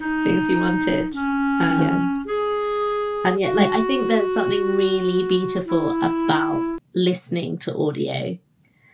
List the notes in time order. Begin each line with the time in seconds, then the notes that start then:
0.00 D#4
1.12 C#4
2.25 G#4
3.41 F#4
5.65 E4